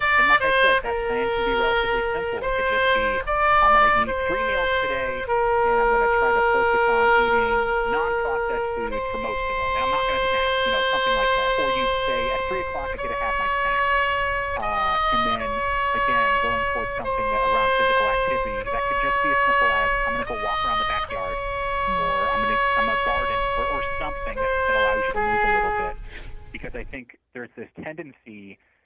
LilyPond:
\new Staff \with { instrumentName = "oboe" } { \time 4/4 \tempo 4 = 74 d''8 c''8 ais'2 c''4 | d''4 c''4. ais'4.~ | ais'2. c''4~ | c''1 |
cis''2 dis''4 cis''4~ | cis''4 c''2 cis''4~ | cis''4 dis''4 cis''2~ | cis''2 c''4 gis'4 | }